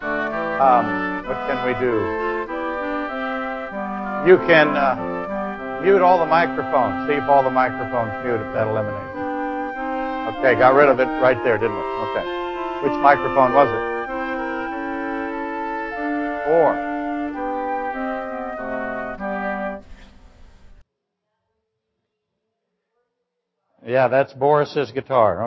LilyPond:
<<
  \new Staff \with { instrumentName = "flute" } { \time 4/4 \tempo 4 = 97 d''2 e''4 c''4 | d''4 e''4 d''4 c''4 | d''4 e''2.~ | e''4.~ e''16 c''4 g''4~ g''16~ |
g''8. f''4 g''8 gis''8 ais''4 a''16~ | a''4.~ a''16 g''2~ g''16~ | g''8. a''4 f''2~ f''16 | g''4 dis''2 d''4 | }
  \new Staff \with { instrumentName = "oboe" } { \time 4/4 fis'8 g'8 a'4 b'4 a'4 | g'2~ g'8 f'8 e'4 | a'8 g'2.~ g'8~ | g'2.~ g'8. c''16~ |
c''4~ c''16 ais'4. c''4~ c''16~ | c''8. d''2 c''8 ais'8 a'16~ | a'1 | g'2 fis'4 g'4 | }
  \new Staff \with { instrumentName = "clarinet" } { \time 4/4 a4 d'4 b4 e'8 f'8 | e'8 d'8 c'4 b4 c'4~ | c'8 b8 c'2.~ | c'2~ c'8. d'4 dis'16~ |
dis'8. f'4 dis'8 f'8 g'4 f'16~ | f'2~ f'8. e'4~ e'16~ | e'4.~ e'16 d'2~ d'16~ | d'4 c'8 b8 a4 b4 | }
  \new Staff \with { instrumentName = "bassoon" } { \time 4/4 d8 e8 fis4 gis4 a4 | b4 c'4 g4 a8 g8 | f8 g8 c2.~ | c8. c'2 b4 c'16~ |
c'8. d'4 dis'4 e'4 f'16~ | f'16 e'8 d'8 c'8 ais4 c'4 cis'16~ | cis'4.~ cis'16 d'2~ d'16 | b4 c'4 c4 g4 | }
>>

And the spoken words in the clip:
um, what can we do? You can uh, mute all the microphones. See if all the microphones mute, if that eliminates. Okay, got rid of it right there, didn't we? Okay. Which microphone was it? Four. Yeah, that's Boris's guitar.